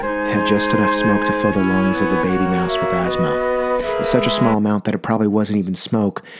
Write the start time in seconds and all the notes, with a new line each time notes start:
0.00 G#3 D#4 C5 G#5
1.51 C#4 E4 C#5
1.93 B3
2.27 A#3 F#4 F#5
2.67 E5
3.03 B3 B4 D#5
3.81 A#3 G#4 E5
4.19 G#3